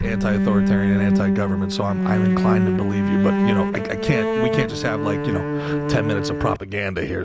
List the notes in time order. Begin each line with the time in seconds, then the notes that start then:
0.02 G3
1.87 F#3
2.79 G3
3.77 A3
4.68 D3